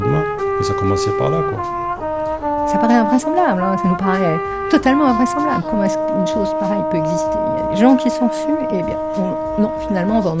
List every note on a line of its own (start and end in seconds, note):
0.00 0.38 G#4
0.38 1.56 G4
1.56 1.97 F4
1.99 2.40 D#4
2.40 3.21 D4
3.21 3.59 D#4
3.59 4.00 F4
4.01 4.82 G4
4.82 5.62 F4
5.62 10.29 D#4